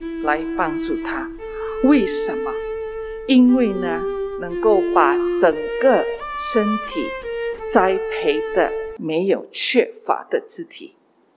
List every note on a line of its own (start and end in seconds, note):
0.00 1.38 E4
1.38 3.45 A4
3.47 4.50 G4
4.50 5.52 F4
5.52 6.19 A#4
6.19 6.88 D5
6.90 7.23 C5
7.23 7.57 A#4
7.59 8.97 A4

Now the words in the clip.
来帮助他。为什么？因为呢，能够把整个身体栽培的。没有缺乏的肢体，